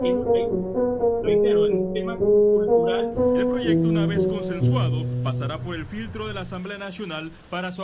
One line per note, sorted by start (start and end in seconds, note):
0.00 0.24 B3
0.26 0.50 A#3
0.51 0.74 F#3
0.74 0.98 B3
0.99 1.24 A#3
1.24 1.69 G#3
1.69 2.18 F#3
2.20 2.67 G#3
2.67 3.15 A#3
3.16 3.64 B3
3.64 4.12 E3
4.14 4.60 F#3
4.60 5.57 B2